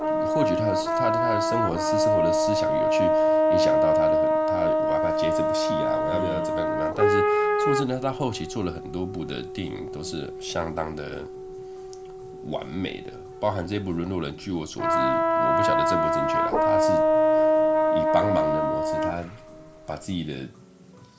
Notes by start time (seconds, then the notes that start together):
0.00 D#4
0.85 E4
1.73 D#4
6.98 G#4
7.83 F#4
14.78 E4
16.55 D#4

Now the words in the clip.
或许他的他的他的生活是生活的思想有去影响到他的很他我要不要接这部戏啊？我要不要怎么样怎么样？但是说真的，他后期做了很多部的电影都是相当的完美的，包含这部《沦落人》。据我所知，我不晓得正不正确啦，他是以帮忙的模式，他把自己的